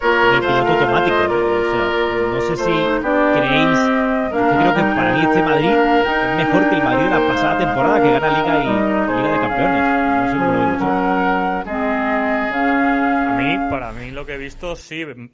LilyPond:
<<
  \new Staff \with { instrumentName = "flute" } { \time 4/4 \tempo 4 = 139 cis''4 f''4. dis''8 d''4~ | d''2 c''4 d''4 | dis''2 f''4 g''4~ | g''4 f''4 g''2~ |
g''4 f''2 g''8 f''8 | dis''4 c''4 f''2 | gis''4 fis''2 dis''4~ | dis''4 f''2. | }
  \new Staff \with { instrumentName = "oboe" } { \time 4/4 ais'4 c''8 ais'8 c''4 ais'4~ | ais'2 c''4 g'4~ | g'2 ais'4. gis'8 | ais'1 |
c''2 ais'2~ | ais'4 gis'2.~ | gis'4 ais'2 gis'4~ | gis'1 | }
  \new Staff \with { instrumentName = "clarinet" } { \time 4/4 f'1~ | f'2~ f'8 dis'8 d'4 | c'2 d'4 dis'4~ | dis'4 d'4 dis'2~ |
dis'2 d'4 dis'8 d'8 | dis'2 cis'2~ | cis'2. c'4~ | c'4 cis'2. | }
  \new Staff \with { instrumentName = "bassoon" } { \time 4/4 ais4 a2 ais4~ | ais2 a4 b4 | c'2 ais8 gis8 g8 f8 | dis4 ais4 dis'4 d'4 |
c'8 ais8 gis4 ais4 dis4 | g4 gis4 cis'2 | f4 fis2 gis4~ | gis4 cis2. | }
>>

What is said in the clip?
con el piloto automático, ¿eh? O sea, no sé si creéis, yo que creo que para mí este Madrid eh, es mejor que el Madrid de la pasada temporada que gana Liga y, Liga de Campeones. No sé cómo lo veis vosotros. A mí, para mí lo que he visto, sí,